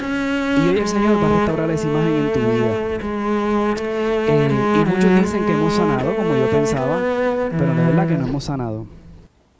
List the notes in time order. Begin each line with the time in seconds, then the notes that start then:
0.00 C#4
0.77 G#3
1.49 A3
3.01 G#3
3.76 A3
4.50 G#3
4.86 F#3
5.23 G#3
6.01 A3
6.77 B3
7.51 E3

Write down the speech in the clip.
Y hoy el Señor va a restaurar esa imagen en tu vida. Eh, y muchos dicen que hemos sanado, como yo pensaba, pero de verdad que no hemos sanado.